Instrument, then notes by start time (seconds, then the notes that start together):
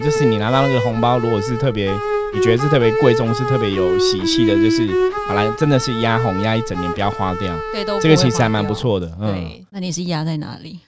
viola
0.00 A4
0.47 B4
0.92 A4
1.86 G#4
2.33 F#4
2.58 G#4
2.81 A4
3.25 G#4
3.73 F#4
4.21 E4
4.87 F#4
5.11 G#4
5.57 A4
6.74 G#4
7.00 A4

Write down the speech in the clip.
就是你拿到那个红包，如果是特别你觉得是特别贵重、是特别有喜气的，就是把它真的是压红压一整年，不要花掉。对，都这个会其实还蛮不掉。错的，嗯，对，那你是压在哪里？